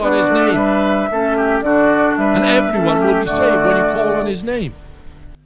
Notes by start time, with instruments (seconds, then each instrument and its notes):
0.00 bassoon B3, clarinet D4, oboe F#4, flute D5
0.28 bassoon A3
0.51 bassoon G3, oboe B4, flute E5
1.10 bassoon A3, clarinet C#4, oboe A4
1.36 oboe G4
1.60 bassoon D3, clarinet D4, oboe F#4, flute D5
2.16 bassoon G3, oboe B4, flute E5
2.73 bassoon A3, clarinet C#4, oboe A4
3.00 oboe G4
3.25 bassoon D3, clarinet A3, oboe F#4, flute D5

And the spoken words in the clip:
on his name. And everyone will be saved when you call on his name.